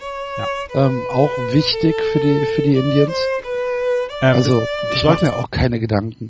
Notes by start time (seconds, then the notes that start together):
0.00 C#5
0.69 B4
1.71 A4
2.74 D5
3.07 C5
3.44 B4
4.08 D5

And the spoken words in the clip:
Ja. Ähm, auch wichtig für die, für die Indians. Ähm, also, ich mache mir auch keine Gedanken.